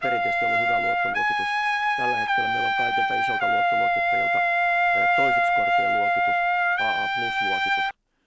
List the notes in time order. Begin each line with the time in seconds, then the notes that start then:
0.01 F5
1.14 G#5
2.26 G5
3.40 F5
6.77 G5